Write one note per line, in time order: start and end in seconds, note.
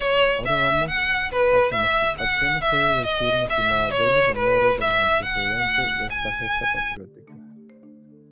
0.00 0.43 C#5
0.45 0.87 E5
0.87 1.31 F#5
1.31 1.71 B4
1.71 2.15 E5
2.18 2.61 F#5
2.61 3.03 E5
3.03 3.47 D#5
3.49 3.91 E5
3.91 4.34 C#5
4.34 4.78 B4
4.80 5.22 E5
5.22 6.09 F#5
6.10 6.97 G#5